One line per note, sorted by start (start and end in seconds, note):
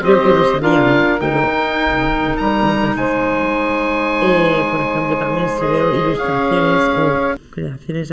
0.00 0.59 C4
0.00 0.59 G4
0.00 0.61 C5
0.00 0.61 D#5
0.59 1.20 D4
0.59 1.18 F4
0.59 2.96 A#4
0.59 1.20 F5
1.20 2.37 D#4
1.20 5.57 D#4
1.20 2.37 G5
2.37 2.95 G3
2.37 2.95 A#5
2.95 6.19 G#3
2.95 6.17 C5
2.95 5.61 G#5
5.57 7.34 G#4
5.57 6.18 D#5
6.17 7.37 C#4
6.17 7.35 C#5
6.17 7.35 F5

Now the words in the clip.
creo que Rosalía no, pero bueno, nunca, nunca se sabe. ¿no? Eh, por ejemplo, también si veo ilustraciones o creaciones